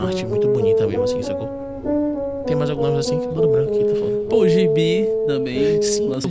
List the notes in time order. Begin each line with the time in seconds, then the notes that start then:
0.00 F#3
0.29 G#3
0.58 A3
0.93 B3
1.22 C#4
1.85 D4
2.14 C#4
2.44 B3
2.76 A#3
3.04 B3
3.36 A3
3.65 G#3
4.27 A3
5.54 G#3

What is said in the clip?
arte muito bonita mesmo, assim, sacou? Tem mais alguns nomes assim que Dono Branco aqui tá foda. Pô, Gibi também. Sim, lançou